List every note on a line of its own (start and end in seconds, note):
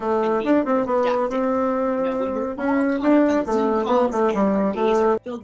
0.00 0.43 A3
0.44 0.65 D4
0.65 0.86 C4
0.86 1.29 B3
1.29 2.56 C4
2.56 3.00 C#4
3.02 3.45 D4
3.46 3.86 A3
3.86 4.07 B3
4.12 4.33 A3
4.33 4.74 G3
4.74 5.17 A3